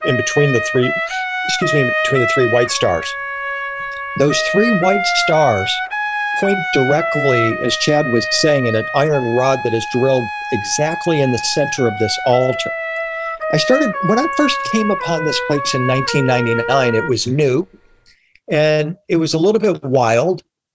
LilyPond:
\new Staff \with { instrumentName = "trumpet" } { \time 4/4 \tempo 4 = 112 dis''4. e''8 fis''4 dis''4 | e''8 dis''8 cis''2. | dis''4 f''4 fis''4 gis''4 | fis''4 e''4 dis''2~ |
dis''4 gis''2.~ | gis''2 fis''4 e''4~ | e''4 dis''4 cis''2 | b'4 cis''4 ais'2 | }